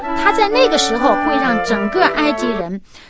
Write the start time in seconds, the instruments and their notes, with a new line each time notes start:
0.00 bassoon C#4, clarinet E4, oboe E5, flute A5
0.49 bassoon D4, clarinet A4, oboe D5, flute F#5
0.74 bassoon C#4
0.95 bassoon B3, clarinet D4, flute G5
1.23 bassoon A3
1.42 bassoon F3, clarinet A4, flute F5
1.63 bassoon G3, clarinet A#4, flute E5
1.93 bassoon E3, clarinet G4
2.15 bassoon A3, clarinet A4, oboe C#5
2.38 clarinet F4
2.51 clarinet G4